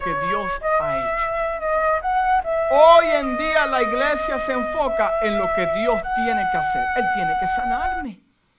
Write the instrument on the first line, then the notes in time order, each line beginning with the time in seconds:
flute
0.00 C#5
0.61 D#5
0.80 E5
1.60 D#5
2.01 F#5
2.43 E5
3.20 D#5
4.85 E5
6.02 F#5